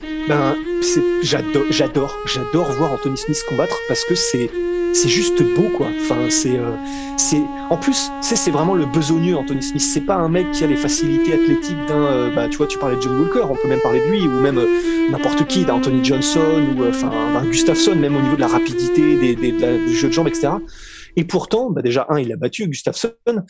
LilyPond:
\new Staff \with { instrumentName = "viola" } { \time 4/4 \tempo 4 = 93 dis'4 f'4 dis'4 gis'4~ | gis'4 ais'2 f'4~ | f'4 dis'4 cis'2~ | cis'1 |
d'4 e'4 d'4. g'8~ | g'4 a'4 g'8 f'8 e'8 d'8 | c'4 d'4 c'8 d'8 e'4 | d'8 e'8 f'4 e'2 | }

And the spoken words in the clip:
ben j'adore j'adore j'adore voir Anthony Smith combattre parce que c'est c'est juste beau quoi. Enfin c'est euh, c'est en plus c'est c'est vraiment le besogneux Anthony Smith. C'est pas un mec qui a les facilités athlétiques d'un euh, bah tu vois tu parlais de Johnny Walker, on peut même parler de lui ou même n'importe qui d'un Anthony Johnson ou enfin d'un Gustafsson même au niveau de la rapidité des, des du jeu de jambes etc. Et pourtant, bah déjà, un, il a battu Gustafsson,